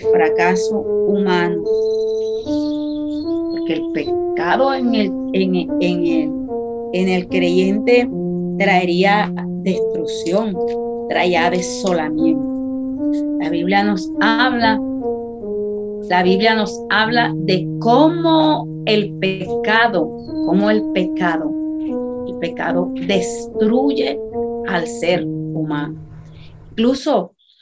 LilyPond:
\new Staff \with { instrumentName = "tuba" } { \time 4/4 \tempo 4 = 74 a4 gis4 a4 d'4 | e'4 f'4 c'4 d'8 c'8 | ais4 c'4 f2 | a4 ais4 b4 c'4 |
d'4 dis'8 d'8 c'8 ais8 gis4 | ais4 dis2. | ais4 dis'2 b4 | c'8 ais8 a4 ais4 dis4 | }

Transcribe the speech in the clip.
fracaso humano, porque el pecado en el, en, en el, en el creyente traería destrucción, traía desolamiento. La Biblia nos habla, la Biblia nos habla de cómo el pecado, cómo el pecado, el pecado destruye al ser humano. Incluso